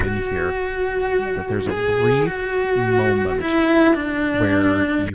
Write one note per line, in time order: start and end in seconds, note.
0.00 1.67 F#4
1.70 2.26 G#4
2.26 3.39 F#4
3.41 3.94 E4
3.94 5.07 D4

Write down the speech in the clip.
in here Yeah. that there's a brief moment where you